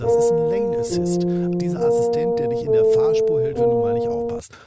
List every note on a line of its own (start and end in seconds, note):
0.02 0.90 A#3
0.90 1.77 F3
1.77 2.65 A#3
2.65 3.53 A3
3.55 4.40 A#3